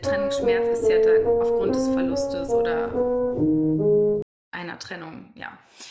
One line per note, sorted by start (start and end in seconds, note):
0.03 0.42 C#4
0.42 0.82 A#3
0.82 1.24 A3
1.24 1.66 A#3
1.68 2.10 C4
2.10 2.49 C#4
2.49 2.90 A#3
2.94 3.35 B3
3.37 3.78 D#3
3.78 4.20 G#3